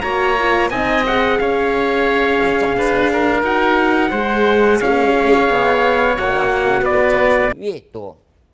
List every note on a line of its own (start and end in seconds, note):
0.00 0.70 A#3
0.00 0.37 F#4
0.00 0.70 C#5
0.00 0.68 A#5
0.38 0.71 F4
0.69 1.38 C4
0.69 1.05 D#4
0.69 1.38 D#5
0.69 1.03 G#5
1.06 3.43 G#4
1.06 1.39 F#5
1.39 2.76 C#4
1.39 2.77 C#5
1.39 3.43 F5
2.76 3.42 D4
2.76 3.11 B4
3.12 4.10 A#4
3.42 4.11 D#4
3.42 4.11 F#4
3.42 4.80 F#5
4.10 4.80 G#3
4.10 6.15 G#4
4.10 4.78 C5
4.80 5.49 C#4
4.80 6.83 C#5
4.80 6.16 F5
5.49 6.17 B3
6.15 6.81 A#3
6.15 7.51 F#4
6.15 6.85 F#5
6.81 7.49 B3
6.81 7.51 B4
6.81 7.53 D5